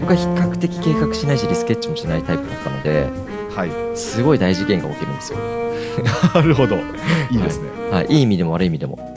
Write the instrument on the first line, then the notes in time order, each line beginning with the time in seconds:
double bass
0.00 F3
0.82 A3
1.22 A#3
2.04 C4
2.24 C#4
2.47 D#4
2.86 C4
3.28 G#3
3.65 A#3
4.10 C4
4.50 D4
4.89 D#4
5.32 A#3
6.11 D#4
6.55 D4
6.94 D#4
7.39 G#3
7.74 A#3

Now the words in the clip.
僕は比較的計画しないしリスクエッジもしないタイプだったので、はい。すごい大事件が起きるんですよ。なるほど。いいですね。はい、いい意味でも悪い意味でも。